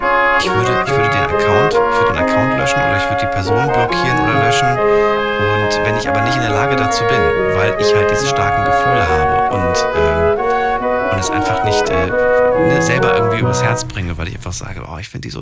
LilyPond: <<
  \new Staff \with { instrumentName = "flute" } { \time 4/4 \tempo 4 = 139 cis''4. dis''8 f''4 dis''4 | cis''4 dis''4 f''2 | fis''4 gis''4 f''4 dis''4 | gis''2 f''2~ |
f''4 dis''2 f''4~ | f''4 fis''4 dis''4 e''4 | fis''4 dis''8 e''8 fis''4. e''8 | dis''4 cis''2 b'4 | }
  \new Staff \with { instrumentName = "oboe" } { \time 4/4 gis'4 ais'8 c''8 cis''4 c''4 | ais'4 gis'2. | ais'8 c''8 cis''2 c''4~ | c''2 gis'4 cis''4~ |
cis''2 c''4 cis''4~ | cis''2 b'2 | cis''4 b'4 ais'4 b'8 cis''8 | fis'4 gis'4 fis'8 e'8 dis'4 | }
  \new Staff \with { instrumentName = "trombone" } { \time 4/4 f'4 fis'4 gis'4. fis'8 | f'4 dis'4 cis'2~ | cis'8 dis'8 f'8 fis'8 gis'2~ | gis'4 dis'4 cis'4 gis'4 |
ais'2 gis'2~ | gis'4 fis'2 gis'4 | fis'2~ fis'8 e'8 dis'8 cis'8 | b2 ais4 fis4 | }
  \new Staff \with { instrumentName = "tuba" } { \time 4/4 cis'4 fis4 cis4 gis4 | ais4 c'4 cis'2 | ais4 f8 dis8 cis4 gis4~ | gis2 cis'8 dis'8 cis'8 c'8 |
ais8 gis8 fis4 gis4 cis4 | cis'8 b8 ais4 b8 ais8 gis4 | ais4 b8 cis'8 dis'8 cis'8 gis8 ais8 | b4 e4 fis4 b,4 | }
>>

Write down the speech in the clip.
ich würde, ich würde den Account, ich würde den Account löschen oder ich würde die Person blockieren oder löschen. Und wenn ich aber nicht in der Lage dazu bin, weil ich halt diese starken Gefühle habe und ähm, und es einfach nicht äh, ne, selber irgendwie übers Herz bringe, weil ich einfach sage, oh, ich finde die so